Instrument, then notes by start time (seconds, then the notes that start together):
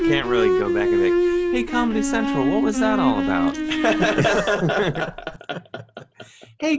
viola
0.00 E4
0.24 F#4
0.64 F4
1.68 D#4
1.91 C#4
2.73 C4
3.13 C#4
3.52 D#4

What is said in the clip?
can't really go back and be like hey comedy central what was that all about? Hey